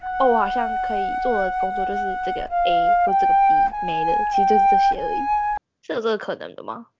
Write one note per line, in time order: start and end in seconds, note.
0.00 2.47 F#5
2.48 3.07 F5
3.07 3.69 G5
3.71 4.32 G#5
4.32 4.94 G5
4.95 5.57 G#5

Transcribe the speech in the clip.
哦，我好像可以做的工作就是这个 A 或这个 B 没了，其实就是这些而已，是有这个可能的吗？